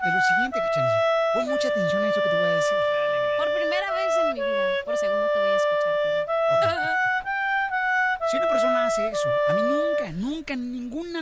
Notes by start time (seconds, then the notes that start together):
0.00 F#5
0.51 E5
1.46 D5
3.87 E5
4.36 C#5
4.85 D5
6.26 E5
6.74 F#5
7.23 G5
7.70 F#5
8.19 E5
9.11 D5